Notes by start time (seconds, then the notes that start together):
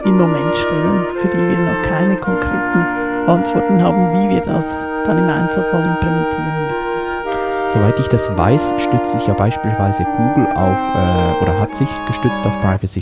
0.00 D4 F4 A#4 D5
0.59 D#4
1.14 F4 A4 C5
1.66 F3 D#4
2.21 A#2 D4 F4 A#4
3.34 A#3 A#4 F5
4.44 D#3 D#4 G5
6.66 F4
7.23 D#4 G4 F5
7.79 D#5
8.31 D4 F4 F5
9.45 D#4 G5
10.01 D4
10.56 C4 C5
11.11 A#3
11.66 G#3 C#5 G#5
12.25 G3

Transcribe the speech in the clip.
im Moment stellen, für die wir noch keine konkreten Antworten haben, wie wir das dann im Einzelfall implementieren müssen. Soweit ich das weiß, stützt sich ja beispielsweise Google auf äh, oder hat sich gestützt auf Privacy